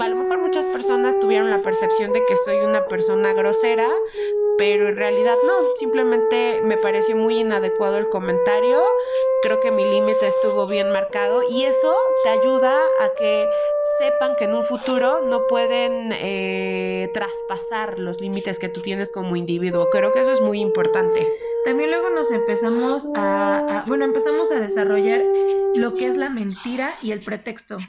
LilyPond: \new Staff \with { instrumentName = "horn" } { \time 4/4 \tempo 4 = 73 fis'4 g'4 a'8 b'8 cis''8 a'8~ | a'4 gis'4 b'4 a'4~ | a'2 b'4 c''4~ | c''4 d''8 b'8 c''2 |
d''2 c''4. ais'8~ | ais'1 | c''4 a'4 ais'2 | d'4 a'4 g'4. fis'8 | }